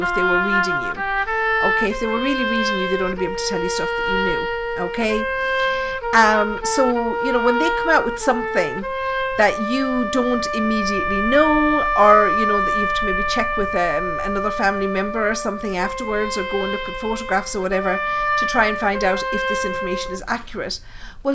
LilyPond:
\new Staff \with { instrumentName = "oboe" } { \time 4/4 \tempo 4 = 95 f'4. g'8 a'4 c''4~ | c''4 ais'2. | c''4. ais'4 a'8 ais'4~ | ais'4 a'4 c''4 d''4~ |
d''1~ | d''1~ | d''4 c''2. | d''2 c''2 | }